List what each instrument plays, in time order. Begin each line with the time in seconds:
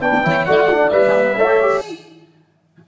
0.00 tuba B3, trombone D4, horn B4, trumpet G5
0.23 trombone E4, horn C#5
0.45 tuba A3, trombone F#4, horn D5, trumpet F#5
0.70 trombone D4
0.91 tuba G3, trombone B4, trumpet E5
1.29 horn B4
1.36 tuba A3, trombone A4, horn C#5
1.60 trombone G4